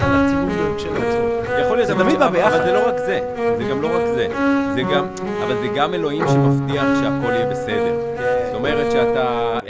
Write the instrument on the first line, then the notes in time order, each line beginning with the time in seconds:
double bass
0.00 C#4
0.47 G#3
0.97 A#3
1.45 B3
1.93 F#3
2.40 B3
3.35 A#3
3.60 G#3
3.83 A#3
4.33 C#4
4.81 F#3
5.25 G#3
6.24 C#3
6.75 C#4
7.21 B3
7.68 A#3
8.16 B3
8.67 A#3